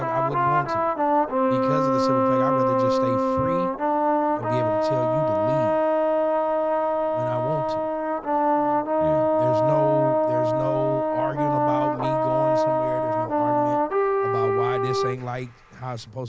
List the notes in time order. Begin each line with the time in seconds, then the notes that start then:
0.00 E4
0.33 F4
0.65 E4
0.96 D4
1.29 C4
3.78 D4
4.43 D#4
8.23 D4
8.84 D#4
11.34 D4
12.02 D#4
13.28 D4
13.90 G4